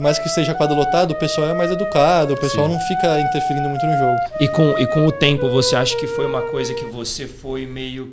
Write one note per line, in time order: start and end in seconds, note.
0.00 0.53 E5
0.53 1.06 F#5
1.07 2.14 D#5
2.15 2.69 C#5
2.71 3.74 F#5
3.74 4.27 F5
4.30 5.08 D#5
5.08 5.35 C#5
5.36 5.89 B4
5.89 6.96 A#4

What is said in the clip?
mais que esteja quadra lotada, o pessoal é mais educado, o pessoal Sim. não fica interferindo muito no jogo. E com, e com o tempo, você acha que foi uma coisa que você foi meio